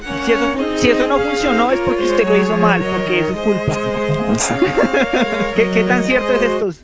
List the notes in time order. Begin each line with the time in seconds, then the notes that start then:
0.00 A#3 C#4 C#5 F#5
0.55 C4 D#4 G#4 D#5
1.13 C#4 F5
1.39 C4 D#4
1.68 A#3 F4 A#4 C#5
1.96 G#3 C5
2.22 F#3 G#4 C#5
2.49 F3
2.79 F#3 A#4 D#5
3.05 D#3
3.32 G#3 G#4 C5
4.43 C#4 C#5 F5
4.71 C4
5.00 A#3 A#4
5.24 G#3
5.54 F#3 D#5
6.07 G#3 G#4 C5
6.35 F#4